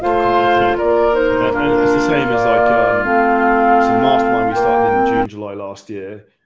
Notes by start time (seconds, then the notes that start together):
0.00 A3 F4 C5 F5
0.77 A#3 A#4 D5
1.12 D#4 C5
1.51 D4 F4 A#4
2.29 A#3 D5
3.02 A3 C4 F5
4.50 A#3 G5
4.92 C4